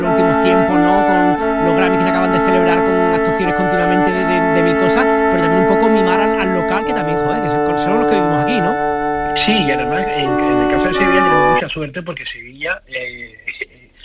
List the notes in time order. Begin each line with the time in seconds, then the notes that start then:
0.00 A3 C#4 A4 E5
0.68 D4 F#5
1.37 A3 C#4 E5
3.41 D4 F#5
4.11 A3 C#4 E5
6.82 D3 D4 F#5
10.22 D4 F#4
10.92 C#4 D5 G#5
11.27 B3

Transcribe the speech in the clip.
los últimos tiempos, ¿no? Con los Grammys que se acaban de celebrar con actuaciones continuamente de, mil cosas, pero también un poco mimar al, local que también, joder, que son los que vivimos aquí, ¿no? Sí, y además en, el caso de Sevilla tenemos mucha suerte porque Sevilla eh,